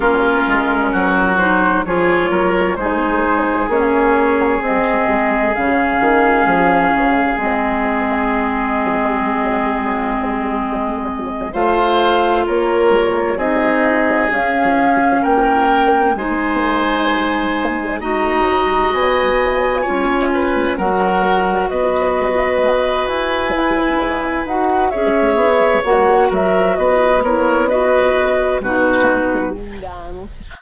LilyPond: <<
  \new Staff \with { instrumentName = "flute" } { \time 4/4 \tempo 4 = 65 ais'4. c''8 cis''4 c''4 | cis''4 dis''4 f''2 | dis''1~ | dis''8 f''4 cis''4 dis''4 f''8~ |
f''8 g''4 gis''2 ais''8~ | ais''8 gis''2 fis''4 dis''8~ | dis''4 gis''4. fis''8 e''4 | fis''8 e''8 dis''8 cis''8 dis''4 b'4 | }
  \new Staff \with { instrumentName = "oboe" } { \time 4/4 f'4 fis'4 gis'8 ais'8 gis'4~ | gis'1~ | gis'1~ | gis'8 c''4 ais'4 gis'4.~ |
gis'8 ais'4 c''2 dis''8~ | dis''4. cis''8 b'8 ais'4 b'8~ | b'2. cis''4~ | cis''8 ais'8 b'8 ais'8 b'4 fis'4 | }
  \new Staff \with { instrumentName = "clarinet" } { \time 4/4 cis'4. dis'8 f'4 dis'4 | cis'4 c'4 cis'2 | c'1~ | c'8 f'2 dis'4 cis'8~ |
cis'4. dis'2 fis'8~ | fis'4. f'4 fis'4.~ | fis'4. e'4 fis'8 gis'4 | fis'4. e'8 fis'4 dis'4 | }
  \new Staff \with { instrumentName = "bassoon" } { \time 4/4 ais8 gis8 fis4 f8 fis8 gis4 | ais4 c'8 gis8 cis8 dis8 f8 cis8 | gis1~ | gis8 a4 ais4 c'4 cis'8~ |
cis'8 ais4 gis2 dis'8~ | dis'8 b4 cis'4 fis4 b8~ | b4 e'4. dis'8 cis'8 b8 | ais8 fis8 b2 b,4 | }
>>